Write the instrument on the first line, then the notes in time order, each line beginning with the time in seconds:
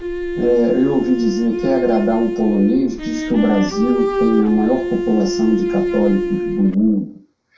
viola
0.00 F4
2.98 D#4
3.34 D4
3.70 G4
4.47 F4